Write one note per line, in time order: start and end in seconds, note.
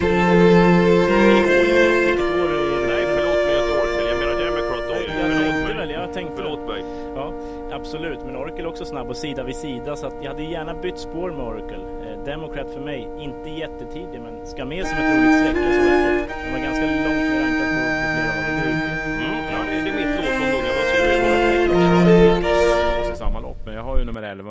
0.00 1.06 F3
0.00 5.05 F4
0.00 1.07 A4
0.00 2.16 C5
1.06 1.42 G3
1.06 1.44 A#4
1.44 2.18 A3
1.44 2.17 C5
2.17 5.08 A#3
2.17 20.23 A#4
2.17 5.06 D5
5.07 5.80 D#3
5.07 5.77 D#4
5.07 5.77 G5
5.77 14.83 A#3
5.77 14.81 D4
5.77 14.80 F5
14.81 15.53 D#4
14.81 15.54 D#4
14.81 15.54 G5
15.53 16.27 D4
15.53 16.25 F4
15.53 16.26 G#5
16.28 17.71 D#4
16.28 20.98 D#4
16.28 20.96 G5
17.71 19.52 D#3
19.52 19.88 D#4
19.90 20.22 D4
20.22 20.58 C4
20.22 21.67 C5
20.61 20.98 A#3
20.96 21.70 A3
20.96 23.14 F4
20.96 21.66 F5
21.66 22.41 F3
21.66 22.38 D#5
21.73 22.05 A#4
22.05 22.41 A4
22.41 23.13 A#3
22.41 23.14 A#4
22.41 23.14 D5